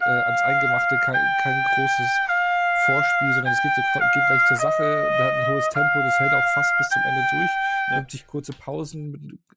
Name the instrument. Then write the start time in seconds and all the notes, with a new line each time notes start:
trumpet
0.00 F5
1.13 G5
2.28 F5
3.44 G5
4.00 F5
4.58 D#5
5.74 F5
6.90 G5